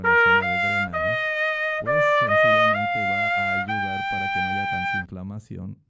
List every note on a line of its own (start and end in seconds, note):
0.03 0.41 A#4
0.41 0.87 F5
0.92 1.84 D#5
1.85 2.28 D5
2.28 2.74 D#5
2.74 3.65 F5
3.67 5.05 G5